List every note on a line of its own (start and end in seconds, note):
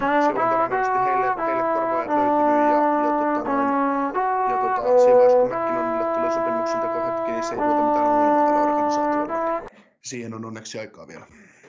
0.00 0.34 D4
0.36 0.71 E4
0.71 1.37 F#4
1.37 2.06 E4
2.07 3.45 D4
3.46 4.13 C#4
4.13 4.82 F#4
4.82 5.50 B3
5.50 7.56 E4
7.59 9.28 D4
9.28 9.62 E4